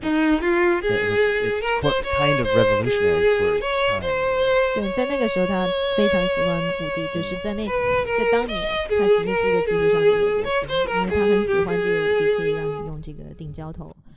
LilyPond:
\new Staff \with { instrumentName = "violin" } { \time 4/4 \tempo 4 = 149 dis'4 f'4 gis'2 | ais'8 c''8 cis''4 c''4 gis'4~ | gis'4 cis''4 c''2 | cis''1~ |
cis''2. b'4 | ais'4 dis''4 gis'4 ais'4 | gis'2 cis''8 c''8 ais'8 gis'8~ | gis'8 g'8 gis'2. | }